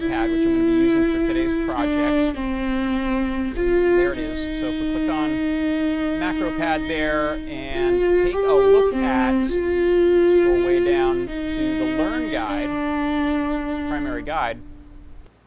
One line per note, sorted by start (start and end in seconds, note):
0.00 1.76 E4
1.76 2.34 D4
2.34 3.53 C4
3.56 4.13 F4
4.13 7.69 D#4
7.74 8.32 F4
8.32 8.91 G4
8.91 9.49 C4
9.49 11.27 F4
11.27 12.46 D#4
12.47 14.25 D4